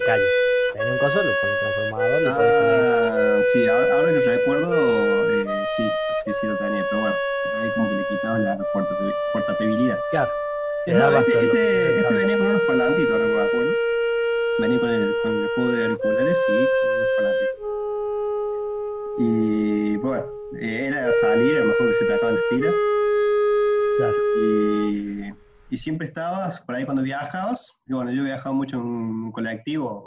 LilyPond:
\new Staff \with { instrumentName = "clarinet" } { \time 4/4 \tempo 4 = 77 b'4 cis''4. b'8 ais'4 | b'2 ais'4 dis''4 | cis''2. d''4~ | d''2 ais'2~ |
ais'1~ | ais'8 c''2 gis'4.~ | gis'2. ais'4~ | ais'4 gis'2. | }